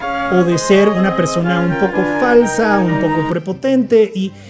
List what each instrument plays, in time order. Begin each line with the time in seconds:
0.00 bassoon C#4, cello G#4, flute C#5, clarinet F5
0.49 bassoon G#3, flute C5, clarinet D#5
0.73 flute C#5
0.93 bassoon C4, flute D#5
1.42 bassoon C#4, cello F4, flute G#4, clarinet F5
1.68 flute A#4, clarinet G5
1.90 bassoon D4, flute B4, clarinet G#5
2.12 flute A#4
2.39 cello D#4, bassoon D#4, clarinet G5
2.60 clarinet G#5
2.86 bassoon G3, clarinet A#5
3.09 bassoon G#3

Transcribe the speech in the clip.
o de ser una persona un poco falsa, un poco prepotente y,